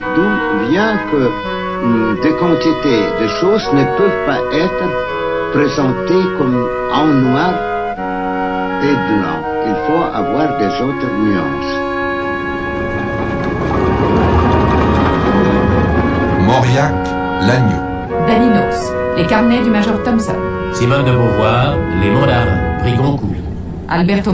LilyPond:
<<
  \new Staff \with { instrumentName = "flute" } { \time 4/4 \tempo 4 = 83 b'2 cis''4 dis''4 | e''4 fis''8 e''8 dis''4 cis''4~ | cis''4 dis''4 f''4 fis''4 | gis''4 fis''4 f''4 gis''4~ |
gis''2. ais''4~ | ais''4 gis''2 fis''4~ | fis''4 f''4 dis''4 cis''4~ | cis''4 dis''4 b'2 | }
  \new Staff \with { instrumentName = "oboe" } { \time 4/4 fis'4 gis'8 b'4 ais'8 b'4~ | b'4 cis''4 b'2 | ais'4 b'2 ais'4~ | ais'4. c''8 cis''2~ |
cis''1 | dis''2 cis''8 gis'8 ais'4~ | ais'4 cis''4 b'2 | ais'4 b'4 gis'2 | }
  \new Staff \with { instrumentName = "clarinet" } { \time 4/4 dis'2 fis'2 | gis'4 fis'2 gis'4 | fis'2 gis'4 cis'4~ | cis'4 dis'4 gis'4 f'4~ |
f'2. fis'4~ | fis'2 f'4 cis'4~ | cis'4 fis'2 gis'4 | fis'2 e'4 b4 | }
  \new Staff \with { instrumentName = "bassoon" } { \time 4/4 b8 ais8 gis4 fis4 b4 | ais8 gis8 ais4 b4 e4 | fis4 b4 gis4 fis4~ | fis4 dis4 cis4 cis'4~ |
cis'2. fis'8 f'8 | dis'8 cis'8 b4 cis'4 fis4~ | fis4 ais4 b4 e4 | fis4 b,4 e2 | }
>>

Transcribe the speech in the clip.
d'où vient que hum, des quantités de choses ne peuvent pas être présentées comme en noir et blanc. Il faut avoir des autres nuances. Mauriac, l'agneau. Daninos, les carnets du major Thompson. Simone de Beauvoir, Les Mandarins, prix Goncourt. Alberto